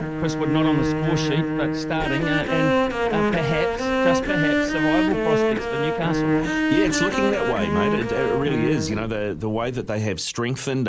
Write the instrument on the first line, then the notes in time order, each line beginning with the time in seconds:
cello
0.00 D#3
2.04 D#4
2.21 D4
2.46 C4
2.91 A#3
3.10 G#3
3.35 A#3
3.78 C4
4.26 D4
4.68 D#4
5.11 A3
5.57 A#3
6.04 D#3
6.45 D#4
6.90 D4
7.11 C4
7.34 A#3
7.57 G#3
8.02 A#3
8.45 D#3